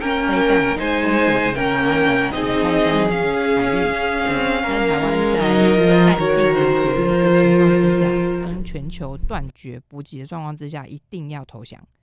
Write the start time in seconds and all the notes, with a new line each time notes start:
0.00 A#3 C#4 A#4 G5
0.75 G#3 D#4 C5 G#5
1.54 A#3 C#4 A#4 G5
2.31 C4 D#4 G#4 D#5
3.09 C#4 F5
4.26 C4
4.62 A#3 A#4
5.03 G#3
5.39 F#3 D#4 D#5
5.77 F3 F4
6.17 D#3 F#4 C#5
6.54 C5
6.94 F3 F4